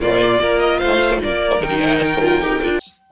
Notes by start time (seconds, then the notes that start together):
0.00 A#2 A#3 F4 D5
0.37 A#3 F4 A#4
0.59 D#5
0.78 A3 C5 F5
1.23 A#3 A#4 D5
1.60 D#3 D#4 G5
2.21 F4
2.40 D#4 G4
2.62 D4 F4